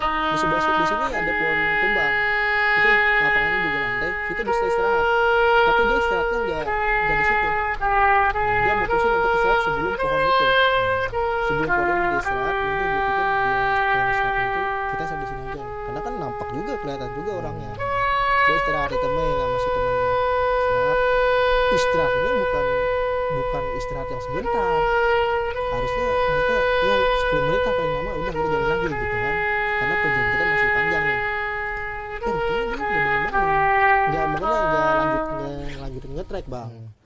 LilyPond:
\new Staff \with { instrumentName = "oboe" } { \time 4/4 \tempo 4 = 54 dis'4 gis'2. | ais'2 gis'4 g'8 gis'8 | ais'4 c''4 ais'8 f'8 g'4~ | g'2 gis'2 |
cis''4 b'2.~ | b'2 ais'4 b'4~ | b'4. ais'8 gis'2~ | gis'4 ais'8 gis'8 g'4 dis'4 | }